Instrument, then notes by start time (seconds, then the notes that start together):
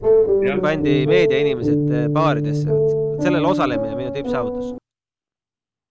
tuba
0.02 A3
0.27 G3
0.55 F#3
0.79 D3
1.05 A3
1.61 D3
2.67 A3
3.18 D4
3.72 C#4
4.24 B3